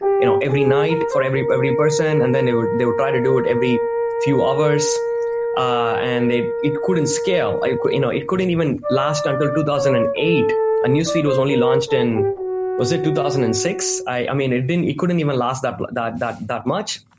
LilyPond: \new Staff \with { instrumentName = "horn" } { \time 4/4 \tempo 4 = 136 g'4 gis'4 ais'8 c''8 ais'4~ | ais'1~ | ais'1~ | ais'1~ |
ais'1 | d''2 cis''4 a'4~ | a'4 d''8 c''8 ais'4 a'8 g'8 | fis'1 | }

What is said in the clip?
you know every night for every every person, and then they would they would try to do it every few hours uh, and it, it couldn't scale. I, you know, it couldn't even last until 2008. A newsfeed was only launched in was it 2006? I, I mean, it didn't. It couldn't even last that that that that much.